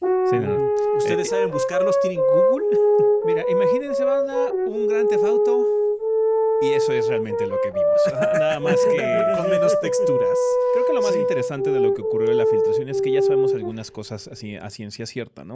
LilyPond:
\new Staff \with { instrumentName = "horn" } { \time 4/4 \tempo 4 = 140 fis'4 gis'2 ais'8 c''8 | cis''4 c''4 gis'4. a'8 | b'4 cis''4 b'8 fis'8 gis'4~ | gis'2 a'2~ |
a'4 ais'8 c''8 d''4 dis''4 | b'4 e''4 d''4 b'4~ | b'2. g'4 | a'2 g'4.~ g'16 f'16 | }